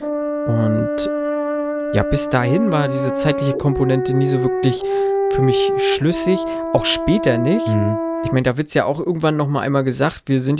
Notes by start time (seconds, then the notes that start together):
0.01 D4
2.37 C#4
3.60 F#4
4.79 G4
5.99 E4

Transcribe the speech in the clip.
Und ja, bis dahin war diese zeitliche Komponente nie so wirklich für mich schlüssig, auch später nicht. Mhm ich meine, da wird es ja auch irgendwann noch mal einmal gesagt, wir sind